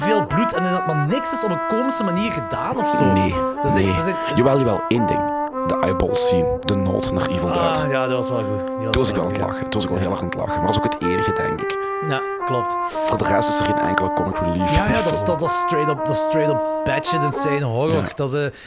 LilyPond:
\new Staff \with { instrumentName = "trombone" } { \time 4/4 \tempo 4 = 109 d'8 e'8 fis'4 e'2~ | e'4 d'4 c'8 d'8 e'4~ | e'4 d'4 c'4 b4 | c'1~ |
c'2. d'4 | a'4 g'4. f'4 dis'8 | d'2 dis'8 d'8 dis'4 | f'4 dis'2 f'8 cis'8 | }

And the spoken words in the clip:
veel bloed en dat maar niks is op een komische manier gedaan of zo. Nee, Dat is nee. echt- dat is echt- Jawel, jawel, één ding. De eyeball scene, de nod naar Evil Dead. Ah, ja, dat was wel goed. Die was Toen was ik wel aan het ja. lachen. Toen was ik wel heel erg aan het lachen. Maar dat is ook het enige, denk ik. Ja, klopt. Voor de rest is er geen enkele comic relief. Ja, ja dat, is, dat, straight up, dat straight up batshit insane horror. Ja. Dat is, eh,